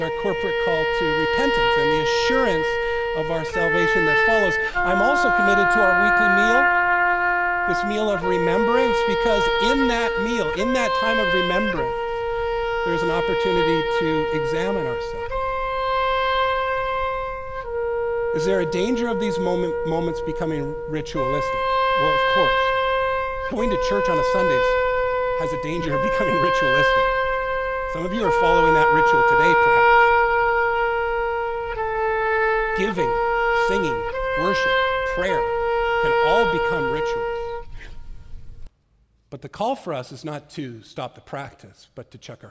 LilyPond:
\new Staff \with { instrumentName = "oboe" } { \time 4/4 \tempo 4 = 51 ais'2. a'4 | f'2. ais'4~ | ais'4 c''4 ais'2~ | ais'4 c''2 ais'4~ |
ais'2 c''2 | b'2 c''2 | ais'2. a'4 | ais'4 c''4 ais'2 | }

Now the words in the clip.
our corporate call to repentance and the assurance of our salvation that follows. I'm also committed to our weekly meal, this meal of remembrance, because in that meal, in that time of remembrance, there's an opportunity to examine ourselves. Is there a danger of these moment, moments becoming ritualistic? Well, of course. Going to church on a Sunday has a danger of becoming ritualistic. Some of you are following that ritual today, perhaps. Giving, singing, worship, prayer can all become rituals. But the call for us is not to stop the practice, but to check our